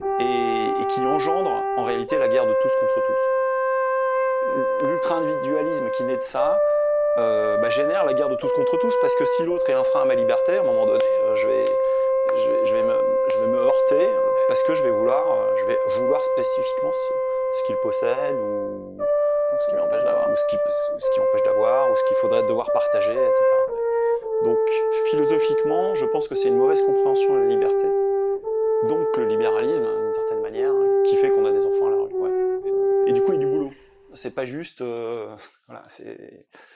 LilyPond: \new Staff \with { instrumentName = "horn" } { \time 4/4 \tempo 4 = 57 g'2 c''2~ | c''2 d''2 | b'4 c''2.~ | c''1~ |
c''2 d''2 | c''4. d''8 c''8 ais'8 a'4~ | a'4 g'2 a'4~ | a'4 g'4. fis'8 g'4 | }